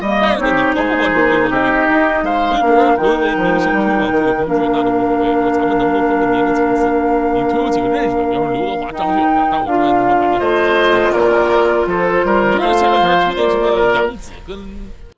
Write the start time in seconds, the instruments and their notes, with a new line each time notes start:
0.00 bassoon G3, clarinet A#3, oboe D#5, flute D#5
0.37 bassoon C4, clarinet D#4, oboe G4, flute C#5
0.74 bassoon G#3, oboe G#4, flute C5
1.13 bassoon A#3
1.49 bassoon C4, oboe G4, flute D#5
1.88 bassoon D#4
2.23 bassoon G#3, oboe C5, flute F5
2.59 bassoon A#3, clarinet D4, oboe A#4
2.96 bassoon D#3, clarinet D#4, flute G5
3.37 bassoon F3
3.72 bassoon G3
4.10 bassoon D#3
4.44 bassoon A#3, clarinet D4, flute F5
8.90 bassoon D#4, clarinet D#4, flute G5
9.66 bassoon D4, clarinet F4, flute F5
10.39 bassoon A3, oboe C5, flute D#5
11.12 bassoon A#3, oboe A#4, flute D5
11.85 bassoon F3, oboe A4, flute C5
12.24 bassoon G3, oboe A#4
12.58 bassoon A3, oboe C5, flute F5
13.01 bassoon F3
13.35 bassoon A#3, flute D5
13.75 oboe A#4